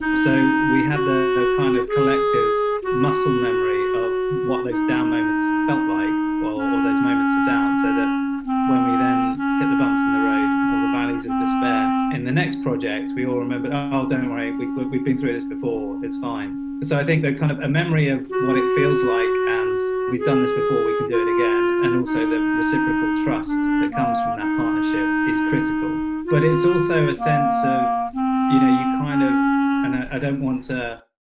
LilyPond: \new Staff \with { instrumentName = "clarinet" } { \time 4/4 \tempo 4 = 64 dis'4 fis'4 gis'4 fis'4~ | fis'4 dis'2 cis'4~ | cis'4 c'4 cis'2 | c'4 cis'2.~ |
cis'2.~ cis'8 fis'8~ | fis'4. gis'4 f'4 dis'8~ | dis'4 d'8 ais8 dis'2 | f'4 ais4 c'4 cis'4 | }